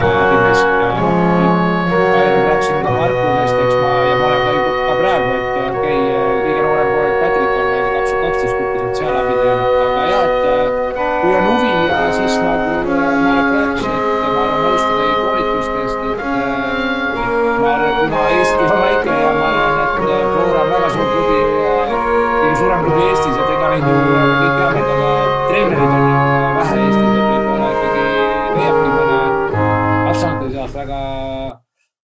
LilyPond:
<<
  \new Staff \with { instrumentName = "oboe" } { \time 4/4 \tempo 4 = 63 fis'4 cis''2 dis''4~ | dis''2 cis''2~ | cis''4. dis''2 fis''8~ | fis''4. f''4 dis''4.~ |
dis''4 f''4. fis''8 gis''8 fis''8 | f''4 dis''2 cis''4 | dis''4 f''4 dis''4 cis''4 | dis''4 c''4 ais'4 gis'4 | }
  \new Staff \with { instrumentName = "saxophone" } { \time 4/4 cis'2 fis'2~ | fis'1~ | fis'2.~ fis'8 b'8~ | b'8 gis'2.~ gis'8~ |
gis'2 ais'4 c''4 | cis''4. c''16 cis''16 c''4 ais'4~ | ais'8 c''8 cis''4 c''4 gis'4 | ais'4. gis'4 g'8 dis'4 | }
  \new Staff \with { instrumentName = "trombone" } { \time 4/4 ais4 gis4 ais4 b4~ | b2 ais2~ | ais4. b2 d'8~ | d'8 dis'4 cis'4 c'4.~ |
c'4 cis'2 dis'4 | cis'8 f'8 ais'4 gis'4 f'4 | fis'4 gis'4. fis'8 f'4 | dis'2 cis'4 c'4 | }
  \new Staff \with { instrumentName = "double bass" } { \time 4/4 fis4 f4 fis4 b,4~ | b,2 fis2~ | fis4. b2~ b8~ | b8 c'4 cis'4 gis4.~ |
gis4 cis'8 c'8 ais4 gis4 | ais8 gis8 fis4 gis4 ais4 | dis4 cis4 gis4 cis4 | g4 gis4 dis4 gis,4 | }
>>